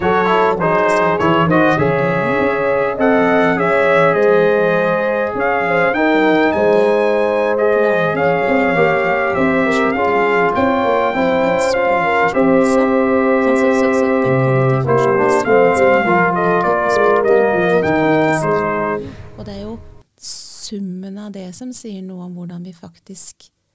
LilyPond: <<
  \new Staff \with { instrumentName = "trumpet" } { \time 4/4 \tempo 4 = 101 cis''4 c''4 cis''8 dis''8 e''4~ | e''4 fis''4 e''4 dis''4~ | dis''4 f''4 g''4 gis''4~ | gis''8. dis''4 f''2 e''16~ |
e''8. f''4 g''2 f''16~ | f''8. e''2.~ e''16~ | e''4 c''4 f''4. dis''8 | d''4 dis''4 g''4 c''4 | }
  \new Staff \with { instrumentName = "horn" } { \time 4/4 a'4 gis'4. c''8 cis''4~ | cis''4 dis''4 cis''4 c''4~ | c''4 cis''8 c''8 ais'4 c''4~ | c''4.~ c''16 cis''2 c''16~ |
c''16 ais'8 gis'4 cis''4 c''4~ c''16~ | c''16 ais'8 c''2.~ c''16~ | c''4 g'4 c''4 ais'8 a'8 | ais'2. gis'4 | }
  \new Staff \with { instrumentName = "trombone" } { \time 4/4 fis'8 e'8 dis'4 e'8 fis'8 gis'4~ | gis'4 a'4 gis'2~ | gis'2 dis'2~ | dis'8. gis'2 g'4~ g'16~ |
g'8. f'2 e'4 f'16~ | f'8. g'2.~ g'16~ | g'4 e'8 d'8 c'4 f'4~ | f'4 ais4 dis'2 | }
  \new Staff \with { instrumentName = "tuba" } { \time 4/4 fis2 e8 dis8 cis4 | cis'4 c'4 cis'4 gis4~ | gis4 cis'4 dis'4 gis4~ | gis4.~ gis16 cis'8 c'8 ais4 c'16~ |
c'8. cis'4 c'8 ais8 c'8 cis'8.~ | cis'8. c'2.~ c'16 | c4 ais4 a8 g8 f4 | ais8 gis8 g8 f8 dis4 gis4 | }
>>